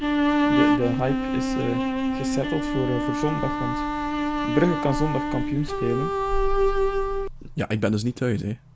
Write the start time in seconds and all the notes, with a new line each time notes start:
0.00 D4
0.79 C4
2.43 D4
5.68 G4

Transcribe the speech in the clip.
De, de hype is gesetteld voor, eh, voor zondag, want Brugge kan zondag kampioen spelen. Ja, ik ben dus niet thuis, hè.